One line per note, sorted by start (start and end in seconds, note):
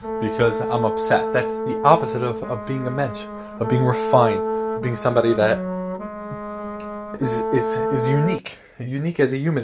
0.02 2.41 A3
2.41 3.61 G#3
3.61 4.80 A3
4.80 5.39 G#3
5.39 5.98 F#3
5.98 7.18 G#3
7.19 8.38 A3